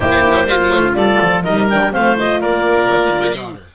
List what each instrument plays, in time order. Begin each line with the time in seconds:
0.00 double bass A#3, horn E4, oboe G4, clarinet C5
0.48 oboe F4, horn F4
0.71 double bass A3
0.94 double bass G3, oboe A4, clarinet D5
1.21 double bass F3
1.43 double bass G3, horn D#4, oboe A#4, clarinet D#5
1.69 horn D4, clarinet G5
1.91 double bass A3, horn C4, oboe C5, clarinet F5
2.16 horn F4, clarinet D#5
2.40 double bass A#3, oboe A#4, clarinet D5